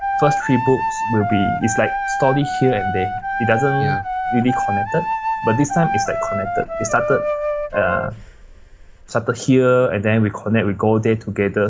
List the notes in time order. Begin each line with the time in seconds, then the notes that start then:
0.00 G5
0.40 A5
1.19 F5
1.60 G5
2.39 F#5
3.21 G5
4.02 F#5
4.46 G5
4.84 A5
5.68 G5
6.05 E5
6.44 F5
6.67 E5
6.88 D5
7.71 C5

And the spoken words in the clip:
first three books will be it's like story here and there. It doesn't Yeah. really connected, but this time it's like connected. It started uh, started here and then we connect, we go there together.